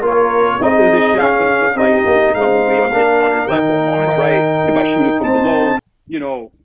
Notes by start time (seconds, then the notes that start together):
0.00 A#3 F4 A#4 C#5
0.60 C4 D#4 G#4 D#5
1.19 C#4 F5
1.74 C4 D#4 G4 D#5
2.05 A#3
2.34 G#3 C5 F5
2.91 A#3 D4 A#4
3.47 D#3 D#4 G5
4.63 D#4
5.22 C4 C5 A5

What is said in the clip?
what is this shot going to look like if I'm if I'm over on his on his left or on his Right. right? If I shoot it from below, you know.